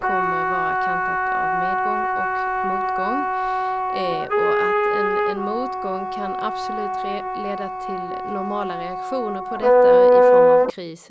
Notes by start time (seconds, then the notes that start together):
0.01 F#4
4.30 G#4
5.36 F#4
9.61 B3